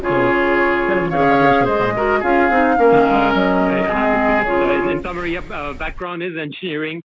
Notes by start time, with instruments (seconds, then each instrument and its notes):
0.00 bassoon C#3, clarinet F4, oboe G#4, flute C#5
1.09 bassoon C#4, clarinet G#4, oboe C#5, flute F5
1.64 bassoon G#3, oboe C5, flute D#5
1.96 clarinet F#4, oboe A#4
2.19 bassoon C#4, clarinet F4, oboe G#4, flute F5
2.49 bassoon C4, clarinet D#4
2.77 bassoon A#3, clarinet C#4, oboe A#4
3.10 bassoon G#3
3.33 bassoon F#3, flute D#5
3.88 bassoon G#3, clarinet C4, oboe G#4
4.42 bassoon C#3, clarinet F4, flute C#5